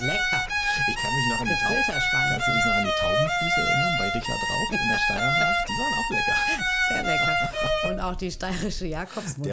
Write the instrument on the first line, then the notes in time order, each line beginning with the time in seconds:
violin
0.00 F#5
0.49 G#5
0.95 A#5
1.45 G#5
1.92 F#5
2.39 F5
2.84 D#5
3.27 F5
4.24 A#5
4.72 G#5
5.18 F5
5.67 A#5
6.11 G#5
6.58 F#5
7.03 F5
7.53 D#5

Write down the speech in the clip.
Lecker. Ich kann mich noch an die Gefüllter Tauben. Kannst du dich noch an die Taubenfüße erinnern bei Richard Rauch in der Steiermark? Die waren auch lecker. Sehr lecker. Und auch die steirische Jakobsmuschel.